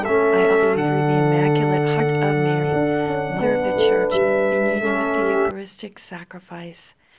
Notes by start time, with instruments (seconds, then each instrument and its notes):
0.00 horn A4, trumpet E5
0.06 tuba A3, trombone C#4
0.74 tuba D3, trombone D4, trumpet F#5
2.72 tuba D4
3.06 tuba C#4
3.39 tuba B3, horn B4
3.76 tuba A3
4.10 tuba G3, trumpet E5
4.79 tuba A3, trombone C#4, horn A4
5.18 horn G4